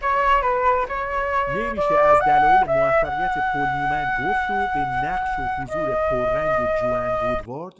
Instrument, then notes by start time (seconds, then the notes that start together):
flute
0.01 C#5
0.42 B4
0.88 C#5
1.76 D5
2.20 F#5
2.66 E5
3.04 F#5
5.67 D#5